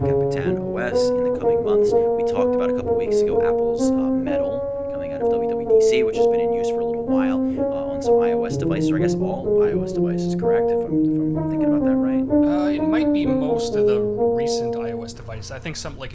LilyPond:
\new Staff \with { instrumentName = "tuba" } { \time 4/4 \tempo 4 = 127 cis4 fis4 b4 ais8 gis8 | ais4 b4 ais8 gis8 ais4 | c'4 cis'2 ais4 | a4 ais2 c'4 |
cis'4 ais4 cis16 e16 dis8 f8 fis8 | gis8 fis8 f4 ais4 dis4 | dis'8 d'8 c'4 d'4 dis'8 d'8 | c'8 ais8 gis4 ais2 | }